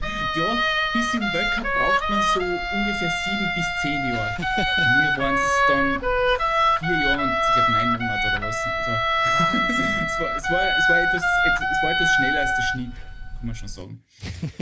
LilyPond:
\new Staff \with { instrumentName = "oboe" } { \time 4/4 \tempo 4 = 150 dis''2. f''4 | cis''4 dis''4 f''2~ | f''2. fis''4~ | fis''4 cis''2 b'4 |
e''4 fis''4 e''2 | fis''4 e''2.~ | e''2 fis''2 | f''4 fis''2. | }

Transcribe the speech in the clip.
ja, bis in Weltcup braucht man so ungefähr sieben bis zehn Jahre. Bei mir waren es dann vier Jahre und ich glaube neun Monate oder was. Also es, war, es, war, es, war etwas, es war etwas schneller als der Schnitt, kann man schon sagen.